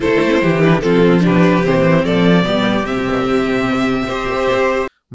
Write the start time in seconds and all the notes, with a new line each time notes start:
0.00 A3 E4 A4 C5
0.41 E3 G4
0.62 D4 B4
0.80 F3 C4 F4 A4
1.20 D4 G4 B4
1.63 E3 C4 C5
2.04 F3 A4 D5
2.43 G3 B3 G4
2.82 C3 C4 E5
4.06 C4 G4 C5